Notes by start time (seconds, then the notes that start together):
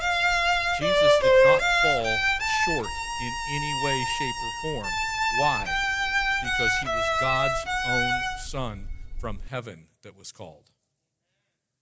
0.00 F5
0.81 D5
1.21 C5
1.59 F5
2.04 G5
2.39 A5
2.83 A#5
4.83 A5
5.65 G5
6.44 F#5
6.85 E5
7.65 F#5